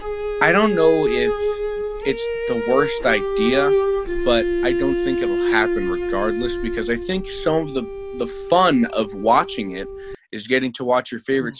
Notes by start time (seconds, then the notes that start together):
0.00 G#4
2.02 A#4
3.04 G4
4.06 F4
7.10 G4